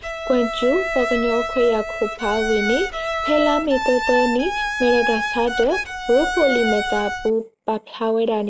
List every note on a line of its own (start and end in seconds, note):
0.02 2.18 E5
2.18 2.91 F#5
2.92 3.65 E5
3.70 4.39 A5
4.39 5.46 G#5
5.46 5.65 F#5
5.70 5.85 G#5
5.85 7.30 F#5